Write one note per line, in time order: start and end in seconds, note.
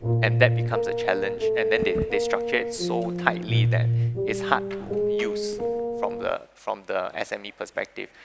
0.03 0.71 A#2
0.71 1.39 A#3
1.39 2.09 A3
2.09 2.78 A#3
2.78 3.48 F3
3.48 4.15 A#2
4.15 4.85 G3
4.89 5.58 G#3
5.58 6.28 A#3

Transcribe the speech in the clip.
And that becomes a challenge. And then they, they structure it so tightly that it's hard to use from the, from the SME perspective.